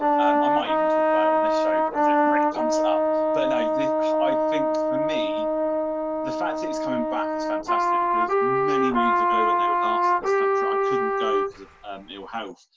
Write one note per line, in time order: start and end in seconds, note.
0.00 0.64 D4
0.64 1.92 D#4
1.93 2.54 D4
2.54 7.65 D#4
7.67 8.28 F4
8.28 8.92 G4
8.94 10.22 F4
10.23 11.51 G4